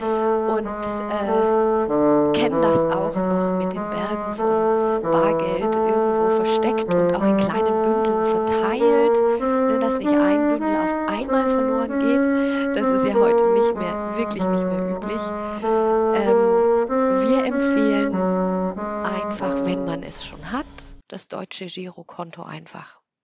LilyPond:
\new Staff \with { instrumentName = "bassoon" } { \time 4/4 \tempo 4 = 96 a4 gis4 a4 d4 | e4 fis4 gis4 a4 | e4 a2 f8 g8 | a2 ais4 c'4 |
d'4 dis'4 c'4 cis'4~ | cis'8 c'8 ais4 gis4 fis4 | gis4 a4 ais4 c'4 | cis'4 fis4 gis4 cis4 | }